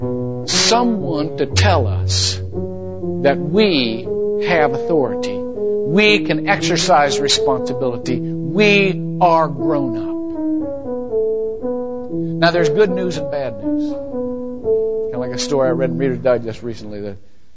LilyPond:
\new Staff \with { instrumentName = "tuba" } { \time 4/4 \tempo 4 = 119 b,4 fis4 cis4 fis,4~ | fis,4 fis4 f4 fis4 | gis4 ais4 b4 gis4 | dis4 e8 fis8 gis8 a8 b4 |
e2. e'4~ | e'8 dis'8 cis'8 b8 a4 b4 | e4 a8 b8 cis'4 d'8 cis'8 | b4 a4 b4 e4 | }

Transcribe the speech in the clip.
someone to tell us that we have authority we can exercise responsibility. We are grown up. Now there's good news and bad news. Kind of like a story I read in Reader's Digest recently. The